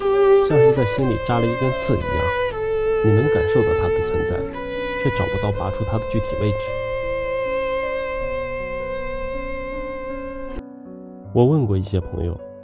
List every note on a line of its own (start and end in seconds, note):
0.00 0.50 G4
0.50 0.75 A4
0.76 1.01 B4
1.01 2.01 C5
2.01 2.51 B4
2.51 4.52 A4
4.54 5.53 B4
5.53 10.57 C5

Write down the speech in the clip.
像是在心里扎了一根刺一样，你能感受到它的存在，却找不到拔出它的具体位置。我问过一些朋友，